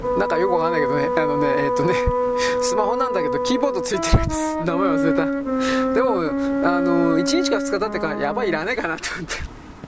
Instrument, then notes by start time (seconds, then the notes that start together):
bassoon
0.00 B3
3.91 E4
4.28 D#4
4.66 C#4
5.44 C4
6.23 C#4
7.80 G#3